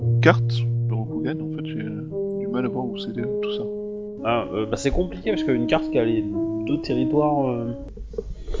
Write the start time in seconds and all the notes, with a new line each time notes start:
0.00 A#2
1.05 D#3
2.10 G3
3.15 G#3
4.18 C#4
5.26 D#4
6.33 E4
6.88 D#4
7.34 C#4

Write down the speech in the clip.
carte de Rokugan, en fait, j'ai du mal à voir où c'était tout ça. Ah, euh, bah c'est compliqué parce qu'une carte qui a les deux territoires. euh,